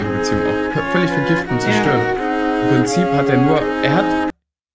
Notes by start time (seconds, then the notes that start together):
0.00 C4 D#4 G#4 G#5
0.73 C#4 F4 C#5
1.08 B4
1.45 D#4 F#4 A#4 F#5
2.16 C4 D#4 G#4
2.85 C#4 F5
3.23 F#5
3.58 C4 D#4 G#5